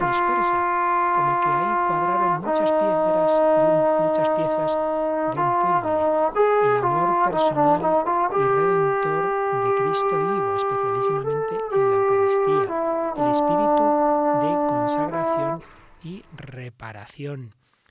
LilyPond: \new Staff \with { instrumentName = "trombone" } { \time 4/4 \tempo 4 = 123 f'1~ | f'4 dis'2.~ | dis'2. f'4 | dis'4 gis'4 f'4 dis'8 d'8 |
dis'8 f'8 g'2.~ | g'2. a'4 | g'2 e'4 d'4~ | d'2. e'4 | }